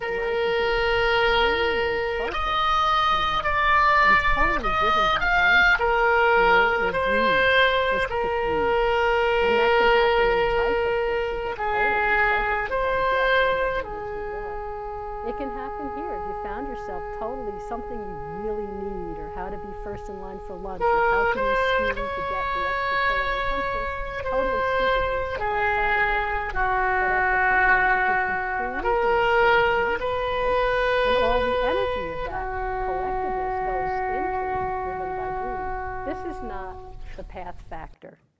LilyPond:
\new Staff \with { instrumentName = "oboe" } { \time 4/4 \tempo 4 = 52 ais'2 dis''4 d''4 | dis''8 f''8 ais'4 c''4 ais'4~ | ais'2 gis'4 c''4 | gis'1~ |
gis'2 ais'8 c''8 cis''4~ | cis''4 c''4 gis'4 fis'4~ | fis'4 ais'4 b'2 | fis'1 | }